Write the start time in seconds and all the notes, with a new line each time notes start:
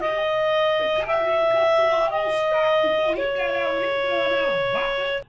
0.00 D#5
1.06 E5
2.10 D#5
3.17 C#5